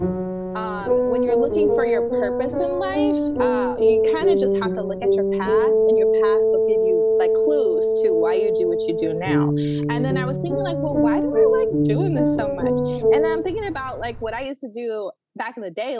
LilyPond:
\new Staff \with { instrumentName = "tuba" } { \time 4/4 \tempo 4 = 143 fis2 b4 ais8 gis8 | ais4 b4 cis'4 d'4 | b4 a4 g4 fis4 | g4 a2.~ |
a1~ | a2 d2 | fis4 cis'4 d'4 a4 | d4 d'8 cis'8 b4 a4 | }